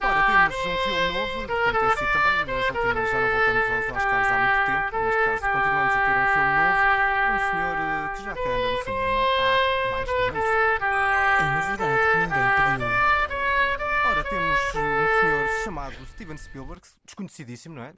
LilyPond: \new Staff \with { instrumentName = "oboe" } { \time 4/4 \tempo 4 = 122 g'4 c''2 ais'8 a'8 | d''4 c''8 ais'8 a'2 | g'2 a'4 g'4~ | g'1~ |
g'4 b'4 c''2~ | c''8 b'8 a'4 g'2 | a'4 g'4 d''4 cis''4 | d''4 cis''4 a'2 | }